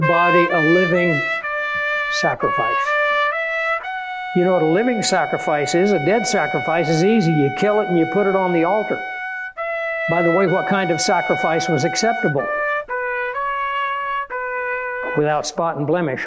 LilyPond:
\new Staff \with { instrumentName = "trumpet" } { \time 4/4 \tempo 4 = 126 c''4 d''4 e''4 d''4~ | d''4 cis''4 d''4 e''4 | fis''1~ | fis''1~ |
fis''1 | e''2 fis''2~ | fis''2 d''4 b'4 | cis''2 b'2 | }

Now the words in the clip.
body a living sacrifice? You know what a living sacrifice is? A dead sacrifice is easy. You kill it and you put it on the altar. By the way, what kind of sacrifice was acceptable? without spot and blemish,